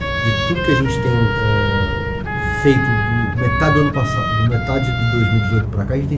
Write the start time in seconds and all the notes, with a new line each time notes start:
0.00 C#5
0.55 C5
0.84 A#4
2.25 G#4
3.36 C#5
3.93 D#5
4.50 F5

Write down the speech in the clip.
de tudo que a gente tem uh, feito do metade do ano passado, do metade de 2018 para cá, a gente tem